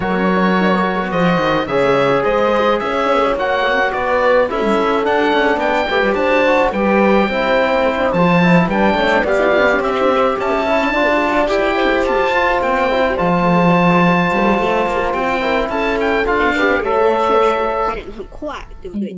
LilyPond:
<<
  \new Staff \with { instrumentName = "oboe" } { \time 4/4 \tempo 4 = 107 cis''2 dis''4 e''4 | dis''4 e''4 fis''4 d''4 | e''4 fis''4 g''4 a''4 | g''2~ g''8 a''4 g''8~ |
g''8 f''4 e''4 a''4.~ | a''8 g''4 a''4 g''4 a''8~ | a''2. g''4 | a''8 g''8 f''4 e''2 | }
  \new Staff \with { instrumentName = "horn" } { \time 4/4 ais'2 c''4 cis''4 | c''4 cis''2 b'4 | a'2 d''8 b'8 c''4 | b'4 c''2~ c''8 b'8 |
cis''8 d''4 c''4 e''4 d''8~ | d''4 c''2.~ | c''2.~ c''8 ais'8 | a'4. b'8 cis''2 | }
  \new Staff \with { instrumentName = "trombone" } { \time 4/4 fis'2. gis'4~ | gis'2 fis'2 | e'4 d'4. g'4 fis'8 | g'4 e'4. f'8 e'8 d'8~ |
d'8 g'2~ g'8 e'8 f'8~ | f'8 g'4. f'4 e'8 f'8~ | f'2.~ f'8 e'8~ | e'4 f'8 g'8 a'2 | }
  \new Staff \with { instrumentName = "cello" } { \time 4/4 fis2 f8 dis8 cis4 | gis4 cis'4 ais4 b4 | cis'4 d'8 cis'8 b8 a16 g16 d'4 | g4 c'4. f4 g8 |
a8 b4 c'4 cis'4 d'8~ | d'8 e'4 f'4 c'4 f8~ | f4. g8 a8 ais8 c'4 | cis'4 d'4 a2 | }
>>